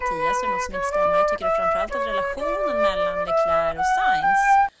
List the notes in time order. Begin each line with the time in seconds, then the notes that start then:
0.00 B4
0.71 C#5
0.91 D5
1.41 E5
1.89 C#5
2.39 D5
3.26 E5
3.76 F#5
4.22 G5